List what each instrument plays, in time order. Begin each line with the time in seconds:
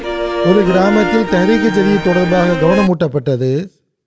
0.00 cello A#3, viola F4, violin A#4 D5
0.64 cello C4, violin D#5
0.82 cello D4, violin F5
1.27 cello D#4, viola D#4, violin G5
1.67 cello D#3
2.05 cello D#4
2.28 cello D4
2.48 cello C4, violin C5
2.69 violin G#5